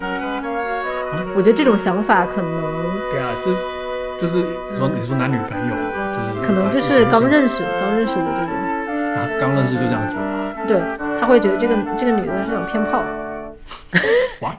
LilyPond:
<<
  \new Staff \with { instrumentName = "flute" } { \time 4/4 \tempo 4 = 142 fis''4 f''4 dis''4 cis''4~ | cis''4 dis''2.~ | dis''1 | e''8 fis''8 g''2 e''4 |
f''4 e''4 f''4 g''4 | a''4 f''4 e''4 f''8 g''8 | e''2 d''4 e''8 fis''16 g''16 | fis''4 e''8 d''2~ d''8 | }
  \new Staff \with { instrumentName = "oboe" } { \time 4/4 ais'8 b'8 cis''4. b'8 ais'4~ | ais'4 b'2.~ | b'1 | g'8 a'8 b'2 c''4 |
d''4 c''2~ c''8 ais'8 | a'1 | ais'4 a'8 g'8 fis'4 b'4 | a'4 g'8 fis'2~ fis'8 | }
  \new Staff \with { instrumentName = "clarinet" } { \time 4/4 cis'4. fis'2~ fis'8~ | fis'1~ | fis'1 | e'4 d'4 g'2~ |
g'2 a'4 e'4~ | e'4 d'4 cis'4 d'4~ | d'4 cis'4 d'2~ | d'8 b8 cis'4 a2 | }
  \new Staff \with { instrumentName = "bassoon" } { \time 4/4 fis8 gis8 ais4 b4 fis4~ | fis4 b2.~ | b1 | c'4 b8 a8 g4 c'4 |
b4 c'4 f4 c'4 | cis'4 d'4 a8 g8 f4 | g4 a4 d4 g4 | a4 a,4 d2 | }
>>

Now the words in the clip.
啊，我觉得这种想法可能，对啊，这。就是说，你说男女朋友嘛，就是可能就是刚认识、刚认识的这种，啊，刚认识就这样觉得啊？对他会觉得这个这个女的是想骗炮 What？